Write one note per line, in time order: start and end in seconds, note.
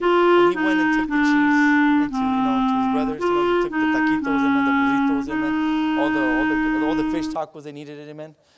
0.00 0.53 F4
0.53 1.06 D#4
1.08 2.10 D4
2.10 3.15 C4
3.18 3.69 F4
3.69 4.21 D#4
4.21 5.26 C#4
5.26 7.35 D#4